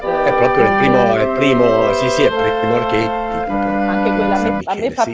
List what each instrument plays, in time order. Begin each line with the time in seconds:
0.00 bassoon B3, clarinet G4, oboe D5, flute G5
0.57 bassoon G3
1.14 bassoon C4, oboe C5, flute E5
1.75 bassoon B3
2.29 bassoon A3, clarinet A4, flute F5
3.47 bassoon G3, clarinet D4, oboe B4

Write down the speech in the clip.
Uh, è proprio il primo, è primo, sì, sì, è primo archetipo proprio. Anche quella, a me, Michele, a me fa sì.